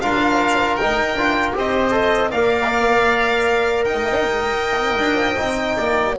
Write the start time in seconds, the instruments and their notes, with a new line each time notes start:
0.00 double bass D4, trombone F4, oboe A#4, violin F5
0.75 double bass D#4, trombone D#4, violin G5
1.15 double bass D4, trombone F4
1.53 double bass C4, trombone G4, oboe C5, violin D#5
1.91 trombone A4
2.30 double bass A#3, trombone A#4, oboe D5, violin F5
3.84 double bass D#4, oboe D#5, violin G5
4.97 double bass D4
5.37 double bass C4, trombone D#4
5.76 double bass A#3, oboe D5